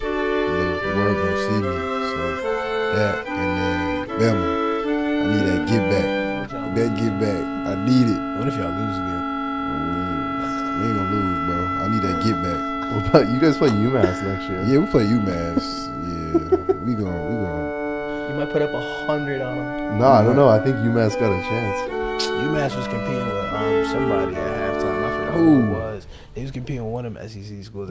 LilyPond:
<<
  \new Staff \with { instrumentName = "oboe" } { \time 4/4 \tempo 4 = 74 d''2 e''4 fis''4 | g''4 e''4 fis''4 g''4 | e''1~ | e''1~ |
e''1~ | e''4 fis''2.~ | fis''2 g''4 fis''4 | e''2 d''2 | }
  \new Staff \with { instrumentName = "violin" } { \time 4/4 a'4 b'4 c''2 | b'4 a'2 b'4 | a'1~ | a'1~ |
a'1~ | a'1~ | a'2 b'4 fis'4 | b'4 a'8 g'8 fis'2 | }
  \new Staff \with { instrumentName = "clarinet" } { \time 4/4 fis'4 g'2 a'4 | d'4 e'4 d'2 | cis'1~ | cis'1~ |
cis'1~ | cis'4 d'2.~ | d'1~ | d'4 cis'4 a2 | }
  \new Staff \with { instrumentName = "bassoon" } { \time 4/4 d'4 g4 c'4 a4 | b4 cis'4 d'4 g4 | a1~ | a1~ |
a1~ | a4 d2. | d'4 cis'4 b4 a4 | g4 a4 d2 | }
>>